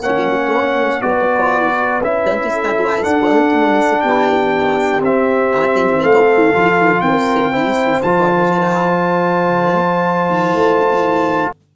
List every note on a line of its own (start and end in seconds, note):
0.00 1.00 A#3
0.00 1.01 C#4
0.00 1.01 C#5
0.00 1.01 F#5
1.01 2.01 B3
1.01 2.01 F#4
1.01 2.52 B4
1.01 2.01 D5
2.01 3.01 C#4
2.01 3.02 E4
2.01 3.03 E5
2.52 4.02 A4
3.02 5.02 D4
3.02 4.03 D4
3.02 4.01 F#5
4.01 5.01 B3
4.01 6.01 G4
4.01 5.01 G5
5.01 6.01 C4
5.01 6.52 C4
5.01 6.03 E5
6.01 6.53 A3
6.01 7.01 A4
6.01 7.00 F5
6.53 7.01 F3
6.53 7.51 F4
7.00 8.01 C4
7.00 7.51 A#4
7.00 8.00 G5
7.51 8.01 E4
7.51 11.51 C5
8.02 10.53 F3
8.02 11.53 F4
8.02 11.52 A5
10.53 11.53 A3